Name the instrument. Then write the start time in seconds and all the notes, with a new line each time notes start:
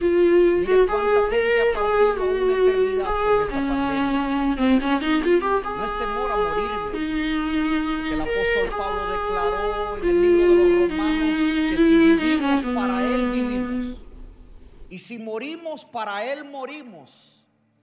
viola
0.01 F4
0.65 F#4
0.88 G#4
1.31 A#4
1.75 G#4
2.16 F#4
3.05 G#4
3.49 C#4
4.57 C4
4.81 C#4
5.01 D#4
5.24 F4
5.41 G4
5.64 G#4
6.93 D#4
8.25 A#4
8.70 G#4
10.02 F4
10.89 D#4
11.76 E4
12.18 D#4
12.39 C#4
12.62 B3